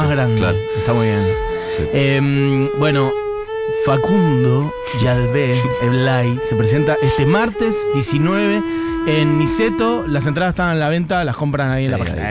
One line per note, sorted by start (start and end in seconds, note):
0.00 2.27 A4
2.34 3.46 G#4
3.46 4.62 A4
4.65 6.35 B4
6.35 7.50 A4
7.53 8.06 G#4
8.06 10.36 E4